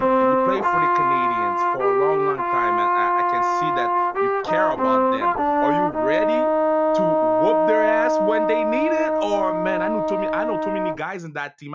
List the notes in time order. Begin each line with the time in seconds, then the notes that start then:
0.00 C4
0.63 F4
1.79 G4
2.37 F4
4.14 G4
4.46 D#4
4.78 C4
5.20 F4
5.37 D4
5.92 D#4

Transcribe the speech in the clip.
and you play for the Canadians for a long, long time, and I, I can see that you care about them. Are you ready? To whoop their ass when they need it, or man, I know too many. I know too many guys in that team.